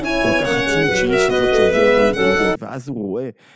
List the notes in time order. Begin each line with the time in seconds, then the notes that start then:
0.00 C#4 E4 C#5 G#5
0.24 B3
0.44 A#3 C#4 F#5
0.66 G#3
0.87 F#3 F#4 B4
1.08 A#4 E5
1.28 B3 B4 D#5
1.51 A3
1.71 G#3 B3 E5
2.13 F#3 C#4 A4 F#5
2.36 D#4